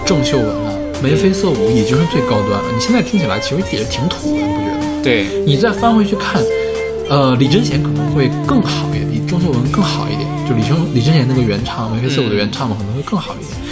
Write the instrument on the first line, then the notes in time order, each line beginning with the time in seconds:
tuba
0.01 D4
1.06 G3
1.55 A3
2.10 B3
3.15 C#4
4.22 D4
5.27 G3
6.32 A3
7.34 D3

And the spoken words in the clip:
郑秀文了，眉飞色舞已经是最高端了。你现在听起来其实也是挺土的，你不觉得吗？对，你再翻回去看，呃，李贞贤可能会更好一点，比郑秀文更好一点。就李贞李贞贤那个原唱，眉飞色舞的原唱嘛，可能会更好一点。